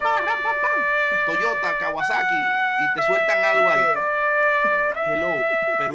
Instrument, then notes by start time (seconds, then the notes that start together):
trumpet
0.00 D5
1.99 F#5
2.97 E5
3.95 D5
4.95 E5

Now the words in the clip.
bla, bla, ram, pam, pam. Toyota, Kawasaki, y te sueltan algo ahí. Ikea. Hello, pero